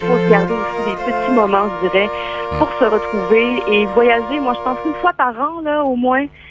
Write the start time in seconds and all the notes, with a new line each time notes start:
0.00 F3 F4 A4 C5
0.47 A#3 A#4 D5
0.74 D#5
0.97 A3 C5 F5
1.47 A#3 A#4 D5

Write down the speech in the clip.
Faut se garder aussi des petits moments, je dirais, pour se retrouver et voyager. Moi, je pense une fois par an, là, au moins,